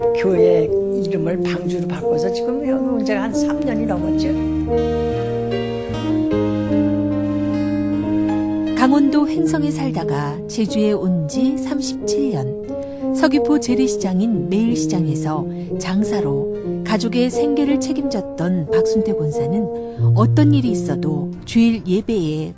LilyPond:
\new Staff \with { instrumentName = "tuba" } { \time 4/4 \tempo 4 = 90 ais8 a8 g4 f4 ais4 | c'4 d'4 dis'4 ais4~ | ais4 dis'4 d'2 | dis'2 dis4 gis4 |
cis'4 c'4 gis4 cis'8 c'8 | ais8 gis8 fis8 f8 dis4 f8 fis8 | gis4 f4 ais8 c'8 cis'4 | a4 ais4 ais,4 f4 | }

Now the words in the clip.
교회 이름을 방주로 바꿔서 지금 지가 한 3년이 넘었죠. 강원도 횡성에 살다가 제주에 온지 37년. 서귀포 재래시장인 매일시장에서 장사로 가족의 생계를 책임졌던 박순태 권사는 어떤 일이 있어도 주일 예배에